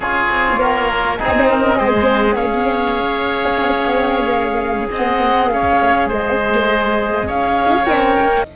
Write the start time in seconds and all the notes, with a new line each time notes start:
0.00 C#4 F4 G#4 C#5
0.30 C4
0.59 A#3 A#4
1.17 C4 D#4 G#4 D#5
1.49 A#4
1.77 G#3 G#4 C5
2.35 C#4 C#5 F5
4.90 C4 D#5 F#5
5.48 C#4 C#5 F5
6.08 G#3 C5 D#5
7.26 C#4 C#5 F5
7.84 C4 A#4 G5
8.20 A#3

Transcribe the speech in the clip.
Gak ada yang raja yang tadi yang tertarik awalnya gara-gara bikin puisi waktu kelas 2 SD gitu kan. Terus yang